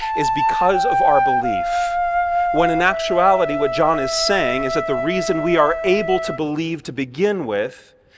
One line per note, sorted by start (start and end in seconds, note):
0.00 0.71 A5
0.72 1.42 G5
1.42 2.85 F5
2.86 6.40 E5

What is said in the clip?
is because of our belief. When in actuality, what John is saying is that the reason we are able to believe to begin with